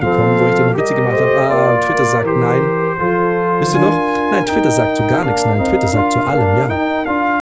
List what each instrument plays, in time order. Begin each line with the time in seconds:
0.00 tuba F3, trombone C4, horn A4, trumpet F5
0.73 tuba G3, trombone G4, horn A#4, trumpet D#5
1.10 tuba A3, horn C5
1.48 tuba A#3, trombone F4, horn D5, trumpet D5
1.86 horn A#4
2.22 tuba E3, trombone G4, trumpet C5
2.98 tuba F3, trombone F4, horn A4
3.71 tuba D4, horn A#4, trumpet G#5
4.46 trombone D#4, tuba D#4, trumpet G5
5.19 tuba A#3, trombone D4, trumpet F5
5.57 tuba C4, trombone D#4
5.90 tuba D4, trombone F4
6.29 tuba A#3, trombone D4
6.68 tuba D#4, trombone D#4, trumpet G5
7.05 tuba D4, trombone F4, trumpet F5